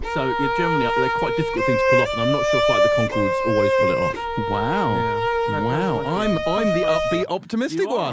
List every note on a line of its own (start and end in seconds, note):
0.03 1.57 A#4
1.57 2.05 C5
2.05 3.08 D5
3.10 4.14 C5
4.15 6.20 A#4
6.20 7.23 D#5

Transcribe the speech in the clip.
So yeah, generally uh, they're quite difficult things to pull off, and I'm not sure if like the Conchords always pull it off. Wow. Yeah. That- wow. that's my I'm feeling. I'm It's the controversial. upbeat, optimistic You are.